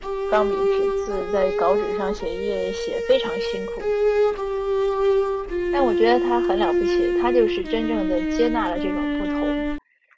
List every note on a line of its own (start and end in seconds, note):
0.02 1.09 G4
1.09 2.18 G#4
2.19 3.80 A#4
3.80 4.34 G#4
4.36 5.45 G4
5.49 7.64 F4
7.64 8.73 D#4
8.73 9.78 D4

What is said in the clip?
钢笔纸字在稿纸上写一页写非常辛苦，但我觉得他很了不起，他就是真正的接纳了这种不同，